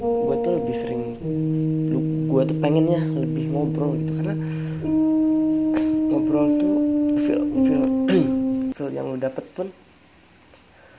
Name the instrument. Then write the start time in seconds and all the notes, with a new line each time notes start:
tuba
0.00 A#3
1.20 D#3
4.83 D#4
6.31 D4
7.54 C4